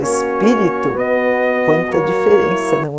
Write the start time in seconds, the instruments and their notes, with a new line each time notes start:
0.00 tuba A#3, trombone C#4, horn F#4, trumpet C#5
0.92 trombone B3, tuba B3, trumpet D#5
1.89 tuba F#3, trombone A#3, trumpet C#5
2.41 horn E4